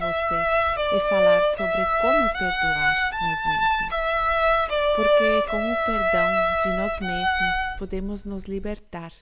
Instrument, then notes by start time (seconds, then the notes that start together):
violin
0.00 E5
0.76 D5
1.57 E5
2.33 F#5
3.11 A5
3.90 E5
4.69 D5
5.47 E5
7.00 F#5